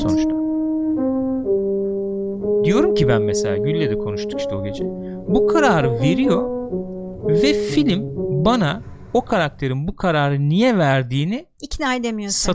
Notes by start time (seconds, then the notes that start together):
0.00 D#4
0.96 C4
1.44 G3
2.42 G#3
4.32 C#4
4.77 F#3
5.28 G#3
5.80 A#3
5.99 C4
6.23 B3
6.70 F#3
7.23 G#3
7.68 C#3
8.16 F#3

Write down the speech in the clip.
Sonuçta. Diyorum ki ben mesela Gül'le de konuştuk işte o gece. Bu kararı veriyor ve film bana o karakterin bu kararı niye verdiğini İkna edemiyor seni.